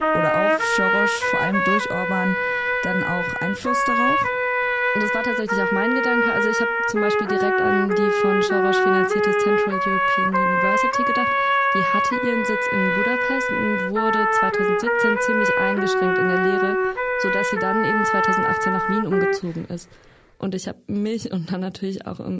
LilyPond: \new Staff \with { instrumentName = "trumpet" } { \time 4/4 \tempo 4 = 99 dis'4 ais'4 b'8 cis''8 b'4~ | b'2 cis''4 b'4~ | b'4 ais'2~ ais'8 gis'8 | fis'4 gis'4 fis'4 gis'4 |
cis''4 c''4 cis''2 | b'2. a'4 | gis'8 ais'8 b'4 fis'2 | b'4 a'2~ a'8 g'8 | }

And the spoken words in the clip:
oder auf Schorosch, vor allem durch Orban, dann auch Einfluss darauf? Und das war tatsächlich auch mein Gedanke. Also ich habe zum Beispiel direkt an die von Soros finanzierte Central European University gedacht. Die hatte ihren Sitz in Budapest und wurde 2017 ziemlich eingeschränkt in der Lehre, so dass sie dann eben 2018 nach Wien umgezogen ist. Und ich habe mich und dann natürlich auch